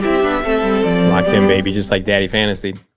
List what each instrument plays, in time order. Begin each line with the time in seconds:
0.00 cello C4, viola E4, violin G4 E5
0.21 cello B3, viola D4
0.43 cello A3, viola C4, violin A4
0.62 cello G3
0.83 cello F3, violin D5
1.23 cello G3, viola B3, violin G4